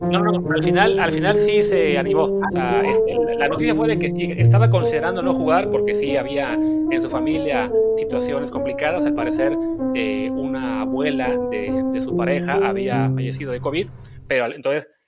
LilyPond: \new Staff \with { instrumentName = "tuba" } { \time 4/4 \tempo 4 = 144 f4 dis8 f8 g8 dis8 gis4 | g8 f8 g4 f8 g8 a8 ais8~ | ais8 dis4 f4 ais,4 ais8~ | ais8 c'4 gis4 cis'4 dis'8~ |
dis'8 e'8 dis'8 cis'8 b8 a4 b8~ | b8 cis'4 d'8 dis'8 e'4 c'8~ | c'2. b4 | c'4 f4 g4 c4 | }